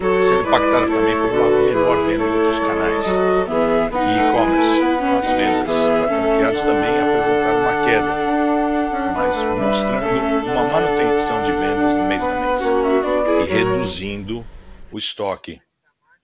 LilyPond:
<<
  \new Staff \with { instrumentName = "flute" } { \time 4/4 \tempo 4 = 138 cis''4 d''4 cis''4 b'4~ | b'4 cis''2 dis''4 | e''4 fis''4 gis''4 fis''4~ | fis''4 e''2 fis''4~ |
fis''1~ | fis''2 e''2 | fis''1~ | fis''4. e''8 d''4 cis''4 | }
  \new Staff \with { instrumentName = "violin" } { \time 4/4 a'4 b'4 a'2 | gis'4 a'2. | gis'4 b'2.~ | b'8 a'8 gis'4 a'2~ |
a'1~ | a'4 b'2 a'4~ | a'1 | b'4 fis'4. gis'8 ais'4 | }
  \new Staff \with { instrumentName = "viola" } { \time 4/4 fis'4 e'2 fis'4 | e'2. fis'4 | b4 dis'4 e'4. cis'8 | dis'4 b4 cis'4 d'4~ |
d'1~ | d'2. cis'4 | d'1~ | d'4 cis'4 d'8 e'8 fis'4 | }
  \new Staff \with { instrumentName = "bassoon" } { \time 4/4 fis4 gis4 a4 d4 | e4 a4 gis4 fis4 | e4 b8 a8 gis8 a8 b4 | b,4 e4 a4 d4~ |
d2. d'4~ | d'8 cis'8 b8 a8 g4 a4 | d2. d'4 | b4 ais4 b4 fis4 | }
>>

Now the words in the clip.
sendo impactada também por uma menor venda em outros canais. E e-commerce, as vendas para franqueados também apresentaram uma queda, mas mostrando uma manutenção de vendas no mês a mês e reduzindo o estoque.